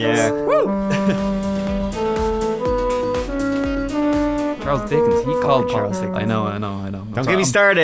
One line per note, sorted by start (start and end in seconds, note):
0.00 0.64 D3
0.64 1.93 G3
1.93 2.58 A3
2.58 3.24 B3
3.26 3.91 C#4
3.91 4.56 D4
4.57 4.90 G#3
4.90 5.22 A#3
5.22 5.88 B3
5.88 6.54 F#3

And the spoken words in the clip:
Yeah. Woo! Charles Dickens. He called Pal- Charles Dickens. I know. I know. I know. I'm Don't sorry- get me I'm- started.